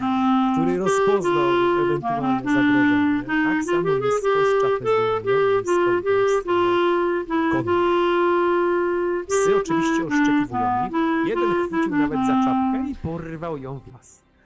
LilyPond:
\new Staff \with { instrumentName = "clarinet" } { \time 4/4 \tempo 4 = 149 c'2 g'4 f'4~ | f'4 ais8 c'8 d'2 | dis'4 f'8 g'8 gis'8 g'4. | a'4 g'4 f'4 g'4 |
f'2 e'4 f'4~ | f'2. g'4 | e'4 d'4 b4 e'4 | f'4 e'8 d'8 c'2 | }